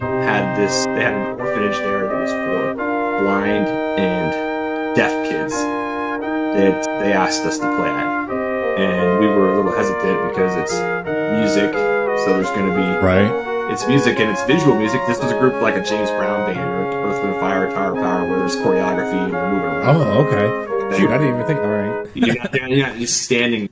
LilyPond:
<<
  \new Staff \with { instrumentName = "trumpet" } { \time 4/4 \tempo 4 = 87 c''2 d''4 dis''4 | f''4 g''2. | gis''4 g''2 f''4 | dis''2 d''4 dis''8 f''8 |
fis''4 f''8 dis''8 f''4 fis''4 | gis''4 ais''4 gis''4. fis''8 | f''2 gis''4. fis''8 | f''4 dis''4 cis''4 b'4 | }
  \new Staff \with { instrumentName = "horn" } { \time 4/4 g'2 d''4. c''8 | ais'1~ | ais'1 | c''2 ais'2 |
dis''4 b'4 gis'4 ais'4 | b'8 cis''2~ cis''8 c''4 | gis'1~ | gis'2 ais'4 gis'4 | }
  \new Staff \with { instrumentName = "trombone" } { \time 4/4 dis'2 g'2 | f'4 dis'2. | f'4 dis'2 f'4 | g'4 f'2 fis'8 gis'8 |
ais'4 gis'8 fis'8 f'8 gis'8 cis'8 fis'8~ | fis'8 f'8 fis'8 f'8 dis'8 cis'8 dis'4 | cis'2 dis'8 cis'8 dis'4 | cis'4 c'4 ais8 dis'4. | }
  \new Staff \with { instrumentName = "tuba" } { \time 4/4 c4 c'4 b4 c'4 | d'4 dis'2. | d'4 dis'2 d'4 | c'8 ais8 a4 ais8 gis8 fis8 f8 |
dis8 dis'8 gis4 cis'8 b8 ais4 | gis8 cis'8 fis4 gis2 | cis4 cis'4 c'2 | cis'4 gis4 g4 gis4 | }
>>